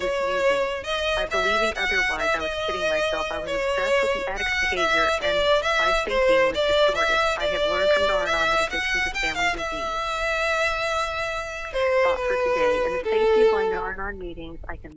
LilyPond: \new Staff \with { instrumentName = "violin" } { \time 4/4 \tempo 4 = 138 cis''2 dis''4 e''4 | fis''4 e''8 dis''2~ dis''8 | cis''2 fis''4 e''4 | d''4 e''4 c''4 d''4 |
e''4 d''2 e''4 | fis''4 g''8 f''8 e''2~ | e''2. c''4 | b'2 a'2 | }